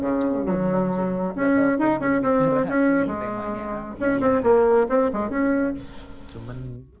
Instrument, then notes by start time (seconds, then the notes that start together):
bassoon
0.00 C#3
0.46 F#3
1.35 C#4
1.78 D#4
1.99 C#4
2.22 C4
2.68 C#4
3.06 G#3
3.99 C#4
4.20 C4
4.43 A#3
4.89 C4
5.12 G#3
5.29 C#4